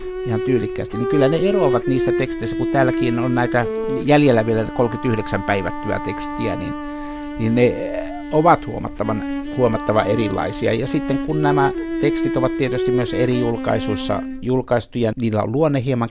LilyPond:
\new Staff \with { instrumentName = "viola" } { \time 4/4 \tempo 4 = 133 fis'2 g'4 fis'4 | f'4 e'2. | a4 d'2.~ | d'1~ |
d'1 | cis'4 d'2. | cis'4 fis'4 e'2 | fis'4 e'8 d'8 c'2 | }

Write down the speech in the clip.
ihan tyylikkäästi, niin kyllä ne eroavat niistä teksteistä, kun täälläkin on näitä jäljellä vielä 39 päivättyä tekstiä, niin, niin ne ovat huomattavan, huomattavan erilaisia. Ja sitten kun nämä tekstit ovat tietysti myös eri julkaisuissa julkaistuja, niillä on luonne hieman